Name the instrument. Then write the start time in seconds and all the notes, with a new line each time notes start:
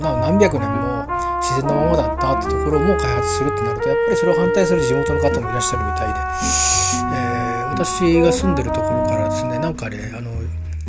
trombone
0.00 D#4
0.57 C#4
1.08 F4
1.64 D#4
2.17 F4
2.44 G4
2.72 G#4
3.79 A#4
5.42 F#4
8.11 B3
8.39 C#4
8.66 D#4